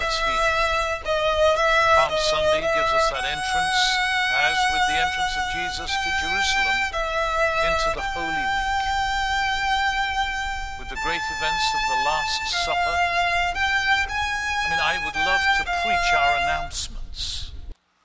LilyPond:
\new Staff \with { instrumentName = "violin" } { \time 4/4 \tempo 4 = 115 e''2 dis''4 e''4 | dis''4 e''4 fis''2~ | fis''2.~ fis''16 g''8.~ | g''4~ g''16 e''2 g''8.~ |
g''1~ | g''4 a''2. | f''2 g''4 gis''4~ | gis''4 g''4 f''2 | }